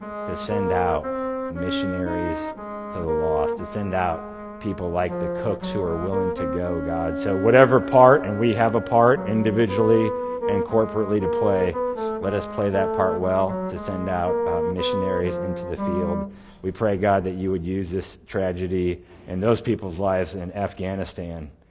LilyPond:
\new Staff \with { instrumentName = "bassoon" } { \time 4/4 \tempo 4 = 118 gis4 ais4 c'4 cis'4 | dis'4 gis4 ais4 gis4~ | gis2 f4 fis8 gis8 | ais8 c'8 cis'2.~ |
cis'2 fis4 b4~ | b8 ais8 gis4 ais4 b8 a8 | gis4 a4 gis8 fis8 gis4 | ais4 b4 f4 g4 | }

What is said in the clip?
to send out missionaries to the lost, to send out people like the cooks who are willing to go, God. So, whatever part, and we have a part individually and corporately to play, let us play that part well to send out uh, missionaries into the field. We pray, God, that you would use this tragedy and those people's lives in Afghanistan